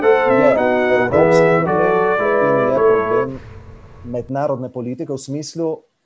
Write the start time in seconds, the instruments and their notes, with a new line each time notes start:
0.00 tuba A3, trombone A4, horn C5, trumpet F#5
0.28 tuba C4, trumpet E5
0.54 tuba B3, trombone D#4, horn F#4, trumpet F#5
1.08 tuba E3, trombone B3, horn G#4, trumpet E5
1.65 tuba F#3, trombone F#4, horn A4, trumpet D5
2.18 tuba G#3, trombone E4, horn B4
2.74 tuba A3, horn A4, trumpet C#5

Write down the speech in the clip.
je evropski problem in je problem mednarodne politike v smislu